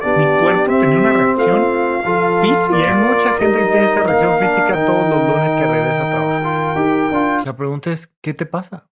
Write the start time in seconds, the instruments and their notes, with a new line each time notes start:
0.00 tuba B3, trombone D4, horn G4, trumpet D5
0.68 trombone C4, tuba C4, trumpet E5
1.36 tuba A3, horn F4, trumpet F5
2.04 tuba F3, trombone F4, horn A4
2.69 tuba A#3, horn A#4, trumpet D5
3.38 tuba G3, trombone D#4, trumpet D#5
4.06 tuba A#3, trumpet F5
4.40 trombone D4
4.72 tuba D#3, trombone D#4, trumpet G5
6.43 trombone F4
6.75 tuba D#4, trombone G4
7.10 tuba D4, trombone F4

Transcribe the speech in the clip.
mi cuerpo tenía una reacción física. Y hay mucha gente que tiene esta reacción física todos los lunes que regresa a trabajar. La pregunta es, ¿qué te pasa?